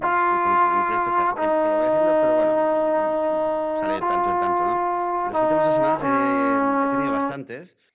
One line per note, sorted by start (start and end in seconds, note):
0.02 1.35 F4
1.37 4.01 D#4
4.01 5.32 F4
5.32 5.99 D#4
6.01 7.33 C#4